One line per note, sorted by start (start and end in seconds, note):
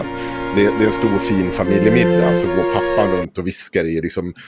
0.00 1.62 A#2
0.00 1.63 C#4
0.00 1.63 F4
0.00 1.64 A#4
1.62 2.41 F3
1.62 3.25 F4
1.62 2.42 A4
1.62 2.45 C5
2.41 3.22 A#3
2.41 3.23 A#4
2.41 3.25 C#5